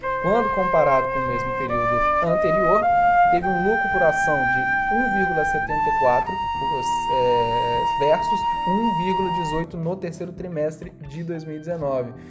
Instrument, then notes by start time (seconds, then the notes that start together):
flute
0.02 C5
1.68 D5
2.25 D#5
2.81 F5
3.41 G5
5.67 A5
6.24 A#5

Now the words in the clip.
quando comparado com o mesmo período anterior, teve um lucro por ação de 1,74 é, versus 1,18 no terceiro trimestre de 2019.